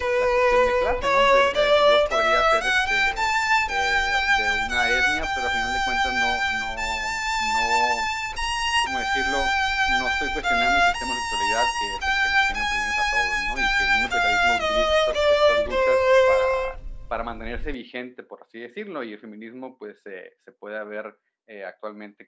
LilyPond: \new Staff \with { instrumentName = "violin" } { \time 4/4 \tempo 4 = 115 b'2 cis''4 d''4 | e''4 fis''8 g''8 a''4 g''4~ | g''4 fis''4 g''2~ | g''4 a''2. |
ais''4 g''2. | f''4 ais''2 g''4 | gis''2 g''4 f''4 | dis''4 d''4 c''2 | }